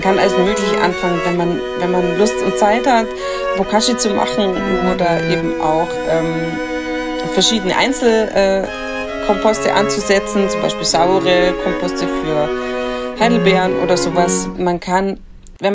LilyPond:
<<
  \new Staff \with { instrumentName = "violin" } { \time 4/4 \tempo 4 = 132 dis''4 e''4 fis''8 e''8 dis''4~ | dis''2. cis''4 | dis''2 e''4 g''4 | fis''1~ |
fis''2. gis''4 | e''2 dis''2 | cis''2. dis''4~ | dis''4 cis''4 b'4 ais'4 | }
  \new Staff \with { instrumentName = "violin" } { \time 4/4 b'2 cis''4 b'4~ | b'2. cis''4 | b'1~ | b'1~ |
b'2. dis''4~ | dis''4 cis''4 c''2 | gis'2 fis'2~ | fis'4 gis'4 fis'8 f'8 fis'4 | }
  \new Staff \with { instrumentName = "viola" } { \time 4/4 fis'4 gis'4 fis'2~ | fis'1~ | fis'2 b4 e'4~ | e'4 dis'2.~ |
dis'2. gis'4~ | gis'1 | e'4. dis'8 cis'4 b4~ | b4. gis8 cis'2 | }
  \new Staff \with { instrumentName = "cello" } { \time 4/4 b4 gis4 ais4 b4~ | b2. ais4 | b2 g8 fis8 e4 | b1~ |
b2. c'4 | cis'4 cis4 gis2 | cis4 cis'8 b8 ais4 b4~ | b4 f4 cis4 fis4 | }
>>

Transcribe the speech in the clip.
kann alles Mögliche anfangen, wenn man, wenn man Lust und Zeit hat, Bokashi zu machen oder eben auch ähm, verschiedene Einzelkomposte äh, anzusetzen, zum Beispiel saure Komposte für Heidelbeeren oder sowas. Man kann, wenn